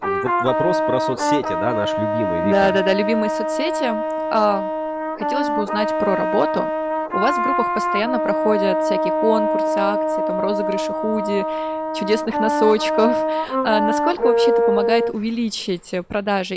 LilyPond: \new Staff \with { instrumentName = "trombone" } { \time 4/4 \tempo 4 = 127 g'8 f'8 dis'4. d'8 dis'4~ | dis'1~ | dis'2. d'4 | dis'2. f'4~ |
f'4 dis'2.~ | dis'1~ | dis'2 d'4 dis'4~ | dis'8 c'8 d'4 ais2 | }